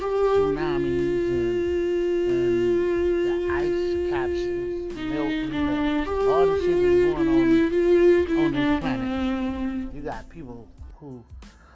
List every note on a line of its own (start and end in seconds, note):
0.00 0.55 G4
0.58 4.95 F4
4.95 5.50 D#4
5.52 6.05 D4
6.05 6.59 G4
6.59 7.14 F4
7.16 7.71 E4
7.71 8.26 F4
8.27 8.53 E4
8.53 8.80 D4
8.80 9.91 C4